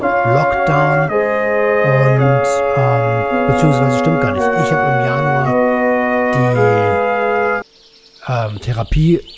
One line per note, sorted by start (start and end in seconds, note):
0.00 1.08 C#4
0.00 0.54 F4
0.00 1.09 C#5
0.00 1.08 F5
0.54 1.08 F#4
1.08 2.17 G#3
1.08 4.35 G#4
1.08 2.17 C5
1.08 2.17 D#5
2.17 3.30 C#4
2.17 5.44 C#5
2.17 4.37 F5
3.30 4.37 B3
4.35 5.46 A#3
4.35 6.53 F#4
4.35 5.45 F#5
5.45 6.55 B3
5.45 7.62 B4
5.45 6.54 D#5
6.55 7.62 G#3
6.55 7.62 G#4
6.55 7.62 F5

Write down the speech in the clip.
Lockdown und ähm, beziehungsweise stimmt gar nicht. Ich habe im Januar die ähm, Therapie